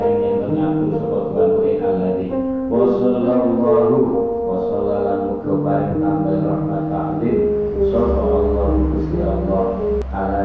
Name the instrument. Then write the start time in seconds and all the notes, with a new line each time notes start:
tuba
0.00 A#3
0.47 D#3
0.91 A#3
1.35 A3
1.80 A#3
2.29 C4
2.74 G3
3.20 C4
3.64 A3
4.12 A#3
5.44 D3
5.90 D#3
7.26 G#3
7.74 G3
8.20 G#3
8.62 D#3
9.10 F3
9.55 A#3
9.77 G#3